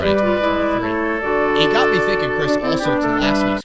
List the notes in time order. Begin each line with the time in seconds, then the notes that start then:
0.00 G3 G4 B4 D5
0.22 F4
0.40 G#3 E4
0.81 A3 A4 C#5
1.21 D3 F#4 D5
2.43 D4
2.61 C4 E4
2.78 B3 D4 G4
3.01 A3 A4
3.19 G3 B4 E5